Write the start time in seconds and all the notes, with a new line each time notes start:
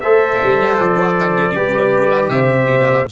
0.00 A3 A4 C5 E5
0.42 G3
0.79 F3 D5
1.54 G3 G4 B4
2.29 C3 C5 E5